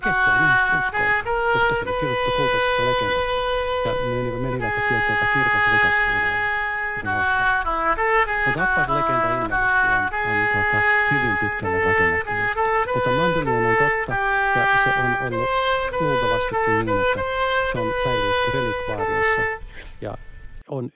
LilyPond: \new Staff \with { instrumentName = "oboe" } { \time 4/4 \tempo 4 = 98 fis'4. gis'8 ais'4 b'4~ | b'2.~ b'8 gis'8~ | gis'2.~ gis'8 fis'8~ | fis'8 e'8 a'8 gis'8 fis'8 e'4 fis'8~ |
fis'8 gis'2~ gis'8 a'4 | gis'8 a'8 b'4 a'4 g'4~ | g'4 c''4 b'4 a'8 b'8 | c''4 b'2 a'4 | }